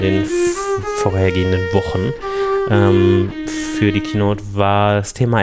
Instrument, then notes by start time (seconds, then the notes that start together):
viola
0.00 D#4
0.28 F4
0.54 G4
0.83 G#4
1.10 A#4
2.21 G4
2.71 F4
3.30 D#4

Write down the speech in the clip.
den vorhergehenden Wochen ähm, für die Keynote war das Thema